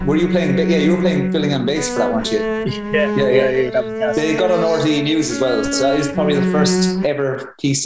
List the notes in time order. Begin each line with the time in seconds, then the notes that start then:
0.00 F#3
1.75 B3
2.24 A3
2.66 G#3
3.53 A3
5.29 C#4
6.13 F#3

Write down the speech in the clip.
Were you playing? Yeah, you were playing filling on bass for that, weren't you? Yeah, Yeah, yeah, yeah. yeah. that was. They got on RTE News as well, so that is probably the first ever piece